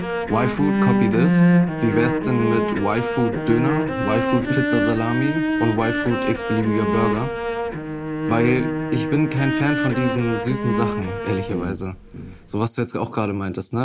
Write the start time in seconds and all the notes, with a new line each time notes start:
0.00 A#3
0.29 G#3
0.57 G3
1.13 F3
1.67 D#3
2.21 G#3
2.78 A#3
3.35 D#3
3.88 C4
4.45 D4
4.94 D#4
5.81 D4
6.09 C4
6.35 A#3
6.64 G#3
7.17 A#3
7.74 D#3
9.37 D#4
9.64 D4
9.93 C4
10.19 A#3
10.48 G#3
11.02 A#3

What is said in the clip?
Y-Food, copy this. Wie wär's denn mit Y-Food Döner, Y-Food Pizza Salami und Y-Food x-beliebiger Burger? Weil ich bin kein Fan von diesen süßen Sachen, ehrlicherweise. Mhm. So was du jetzt auch gerade meintest, ne?